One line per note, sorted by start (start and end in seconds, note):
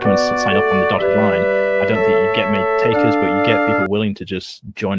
0.00 0.49 B3
0.00 0.97 F#4
0.00 1.94 D5
0.00 0.97 D5
0.49 0.97 A3
0.97 1.95 G3
0.97 1.93 B4
0.97 2.91 E5
1.93 2.93 A3
1.93 3.86 A4
1.93 2.91 C#5
2.91 3.86 D4
2.91 3.86 D5
2.91 3.86 F5